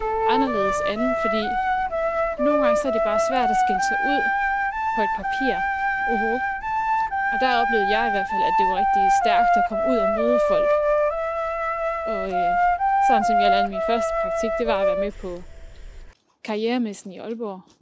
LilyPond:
\new Staff \with { instrumentName = "flute" } { \time 4/4 \tempo 4 = 127 a'4 d''4 e''4 fis''4 | e''4 d''4 e''4 fis''4 | g''2 a''4 g''4~ | g''2 a''4 g''4~ |
g''4. a''4 g''4 f''8~ | f''8 e''4 d''2 e''8~ | e''2 f''4 g''4 | f''4 e''2 d''4 | }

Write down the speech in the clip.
anderledes an, fordi nogle gange så er det bare svært at skille sig ud på et papir. Mm-hmm. Og der oplevede jeg i hvert fald, at det var rigtig stærkt at komme ud og møde folk. Og øh, sådan som jeg lavede min første praktik, det var at være med på karrieremessen i Aalborg,